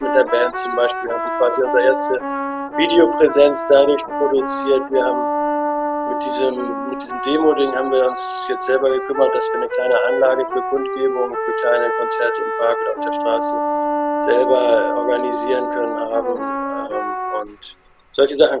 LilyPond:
\new Staff \with { instrumentName = "trombone" } { \time 4/4 \tempo 4 = 110 d'8 e'8 fis'4 e'4 d'4 | cis'4 d'4 e'4. d'8 | cis'4 d'2. | cis'4 fis'2.~ |
fis'16 g'8 a'4 b'4 e'8 fis'8 g'16~ | g'8. a'2. d'16~ | d'1~ | d'4. cis'16 b16 cis'4 fis'4 | }